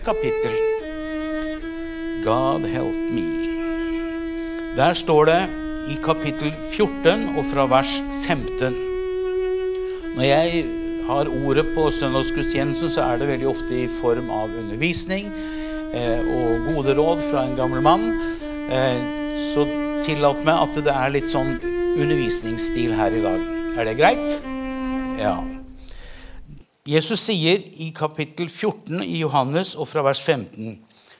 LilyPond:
\new Staff \with { instrumentName = "viola" } { \time 4/4 \tempo 4 = 75 a'4 dis'4 e'2~ | e'2~ e'8 dis'4.~ | dis'8 cis'2 fis'4.~ | fis'8 e'2.~ e'8~ |
e'2. dis'4 | e'4 d'4 e'4 d'4~ | d'2~ d'8 e'8 f'4 | e'2 d'8 c'4. | }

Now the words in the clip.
kapittel. God help me. Der står det i kapittel 14 og fra vers 15. Når jeg har ordet på søndagsgudstjenesten, så er det veldig ofte i form av undervisning eh, og gode råd fra en gammel mann. Eh, så tillat meg at det er litt sånn undervisningsstil her i dag. Er det greit? Ja. Jesus sier i kapittel 14 i Johannes og fra vers 15